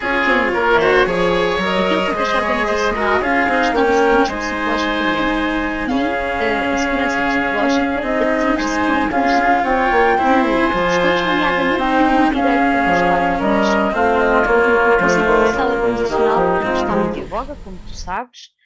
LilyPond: <<
  \new Staff \with { instrumentName = "flute" } { \time 4/4 \tempo 4 = 112 cis''2. dis''4~ | dis''2 f''4 g''4 | gis''2. f''4~ | f''2. dis''4 |
gis''4 f''4 g''4. gis''8~ | gis''2 g''4 f''4~ | f''4 dis''4 f''8 dis''8 cis''4 | c''4 ais'4 g'4 f'8 g'16 gis'16 | }
  \new Staff \with { instrumentName = "oboe" } { \time 4/4 gis'4 ais'8 c''8 cis''2 | c''8 cis''8 c''8 ais'8 gis'4 ais'4 | c''2. gis'4~ | gis'1 |
c''4 gis'4 cis''4 c''4~ | c''2. gis'4~ | gis'4 ais'4 f'2~ | f'2 dis'2 | }
  \new Staff \with { instrumentName = "cello" } { \time 4/4 f'4. fis'8 gis'4 ais'4 | gis'4. fis'8 f'8 dis'8 cis'4 | dis'2. cis'4~ | cis'2. dis'4~ |
dis'4 f'2 e'4 | f'2 dis'4 cis'4~ | cis'2 c'4 ais4 | a4 ais2 c'8 gis8 | }
  \new Staff \with { instrumentName = "bassoon" } { \time 4/4 cis'8 c'8 ais4 f4 fis4 | gis2 cis'8 c'8 ais4 | gis2. cis4~ | cis2 cis'4 c'4 |
gis4 cis'4 c'8 ais8 c'4 | f2 c'4 cis'4 | f4 g4 a4 ais4 | f8 dis8 cis8 ais,8 dis8 f8 gis8 f8 | }
>>